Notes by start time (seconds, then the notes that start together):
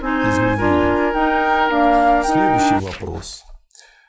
0.00 C4 D#4 C5 G#5
0.57 D4 F4 A#4
1.13 D#4 G5
1.69 A#3 D4 F5
2.23 D#4 G5
2.53 D4